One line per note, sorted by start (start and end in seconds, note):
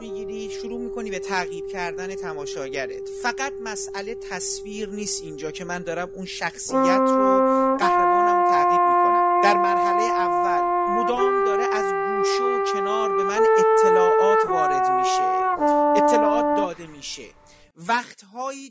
0.00 6.67 G4
6.70 7.80 C4
7.80 11.13 F4
11.17 13.35 G4
13.35 14.46 A4
14.47 15.58 F#4
15.58 16.69 D4